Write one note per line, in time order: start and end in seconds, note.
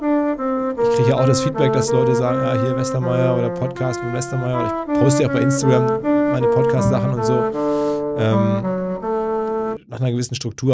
0.00 0.37 D4
0.37 0.74 C4
0.76 1.14 A#3
1.15 1.52 C4
1.54 1.85 A3
1.85 2.23 A#3
2.23 2.98 C4
3.00 3.74 F3
3.74 4.49 F4
4.52 4.86 E4
4.86 5.24 D4
5.24 5.60 C#4
5.60 5.98 A3
6.02 6.39 D4
6.39 6.76 A#3
6.76 7.13 G3
7.16 7.52 A3
7.52 8.27 D3
8.29 8.61 G3
8.61 8.99 F#3
9.01 9.76 A3